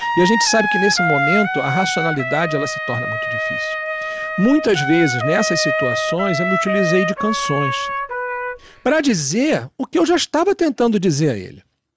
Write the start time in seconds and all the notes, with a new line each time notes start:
0.00 A#5
0.46 G#5
0.96 F5
1.44 F#5
2.18 E5
2.40 D#5
4.74 F#5
5.19 D#5
6.18 E5
6.65 D#5
7.16 C#5
8.09 B4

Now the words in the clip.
E a gente sabe que nesse momento a racionalidade ela se torna muito difícil. Muitas vezes nessas situações eu me utilizei de canções para dizer o que eu já estava tentando dizer a ele.